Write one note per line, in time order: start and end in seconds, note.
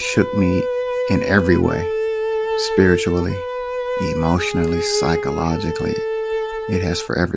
0.00 1.62 B4
1.62 3.25 A4
3.28 4.36 B4
4.36 5.45 G#4
5.47 7.08 A4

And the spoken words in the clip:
shook me in every way, spiritually, emotionally, psychologically. It has forever